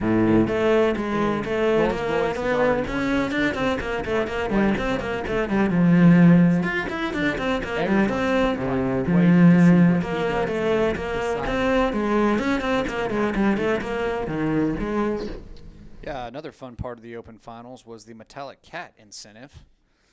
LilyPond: \new Staff \with { instrumentName = "cello" } { \time 4/4 \tempo 4 = 126 a,4 a4 gis4 a4 | ais4 b4 cis'4 d'8 c'8 | ais8 a8 ais8 g8 c'8 ais8 a8 g8 | f2 f'8 e'8 d'8 c'8 |
ais8 g8 c'4 c4 f4~ | f4 ais4 a4 ais4 | c'4 gis4 cis'8 c'8 ais8 gis8 | g8 a8 ais4 dis4 gis4 | }